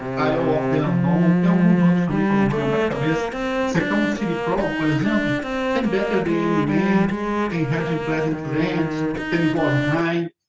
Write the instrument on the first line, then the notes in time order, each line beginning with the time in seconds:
cello
0.00 C3
0.85 F3
2.09 G3
2.51 A3
2.92 A#3
3.32 C4
3.78 D4
4.16 A#3
4.60 D#4
5.02 D4
5.42 C4
5.84 A#3
6.27 G#3
6.67 G3
7.10 G#3
7.50 A#3
8.32 D#3
9.17 D#4
9.56 D4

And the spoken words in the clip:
Isle of the Unknown, tem alguns outros também que eu não vou lembrar de cabeça. Você quer um City Crawl, por exemplo, tem Better Than Any Man, tem Red in Pleasant Lands, tem Vorheim.